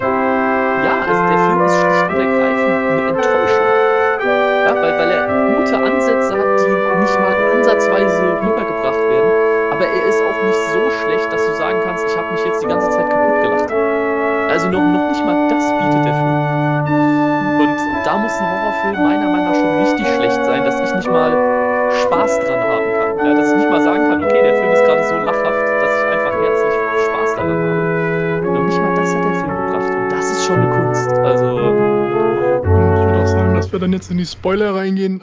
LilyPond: <<
  \new Staff \with { instrumentName = "trumpet" } { \time 4/4 \tempo 4 = 57 c''4. d''8 e''4 fis''4 | g''8 fis''8 e''4 d''2 | cis''1 | d''4 e''4 fis''2 |
a''2 fis''2 | d''4 e''4 fis''4 e''4 | d''4 cis''4 b'4 cis''4 | a'2 gis'4 fis'4 | }
  \new Staff \with { instrumentName = "horn" } { \time 4/4 g'4 a'8 b'8 c''2 | d''4. c''8 b'2 | a'1~ | a'8 gis'8 a'2.~ |
a'2~ a'8 b'8 cis''4 | b'4. a'4. b'4~ | b'4. a'8 gis'2 | fis'2 f'4 cis'4 | }
  \new Staff \with { instrumentName = "trombone" } { \time 4/4 e'4 f'4 g'4 a'4 | g'2~ g'8 fis'8 e'4~ | e'1 | d'4 cis'4 d'2~ |
d'4 e'4 d'4 cis'4 | fis'4 e'4 d'4 b4 | e'2. cis'4~ | cis'4 d'8 b8 gis8 a16 b16 a4 | }
  \new Staff \with { instrumentName = "tuba" } { \time 4/4 c'4 f4 c'4 b16 a8. | b4 c'4 g4 gis4 | a1 | b4 a4 d'4 d4 |
d'4 cis'4 d'4 ais4 | b4 cis'4 d'4 gis4~ | gis4 a4 e4 f4 | fis4 b,4 cis4 fis,4 | }
>>